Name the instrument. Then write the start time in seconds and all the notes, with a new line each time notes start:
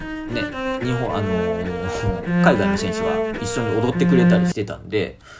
cello
0.00 D#4
0.32 D4
0.53 C4
0.83 A#3
1.10 A3
1.66 A#3
2.26 F3
2.53 G3
2.78 A3
3.36 A#3
3.93 F3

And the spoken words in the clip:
ね、日本、あのー、 海外の選手が一緒に踊ってくれたりしてたんで、